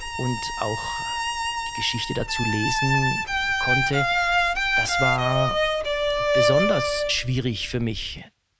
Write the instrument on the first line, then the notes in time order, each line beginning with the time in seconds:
violin
0.00 A#5
2.27 A5
3.27 G5
3.92 F5
4.54 G5
4.88 F5
5.17 D#5
5.84 D5